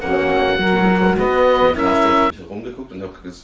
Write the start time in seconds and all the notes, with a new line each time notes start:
0.00 A#3 C#4 F#4 F#5
0.58 F#3 F#4 A#4
1.17 B3 B4 D#5
1.72 C#4 E4 A#4 E5